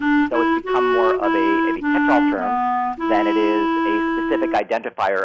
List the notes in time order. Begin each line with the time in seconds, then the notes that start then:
0.00 D4
0.31 E4
0.63 F#4
1.19 E4
1.79 D4
2.36 B3
2.97 E4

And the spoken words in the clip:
So it's become more of a, a catch all term than it is a specific identifier